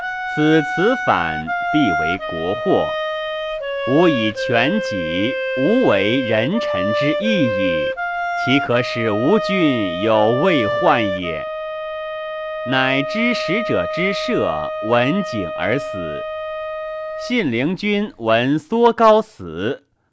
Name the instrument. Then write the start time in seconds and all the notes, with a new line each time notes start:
clarinet
0.00 F#5
1.45 F5
2.18 D#5
3.60 C#5
4.34 C5
6.52 D5
7.22 C5
7.95 F5
8.70 D#5
10.11 D5
11.21 D#5